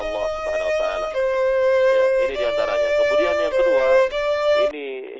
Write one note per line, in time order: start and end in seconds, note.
0.00 1.13 D#5
1.13 2.31 C5
2.34 3.51 D5
3.51 4.10 C5
4.11 4.70 D5